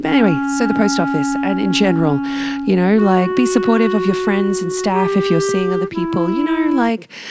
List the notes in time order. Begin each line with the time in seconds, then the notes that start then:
0.00 C#4
2.94 F#4
4.90 G4
5.91 E4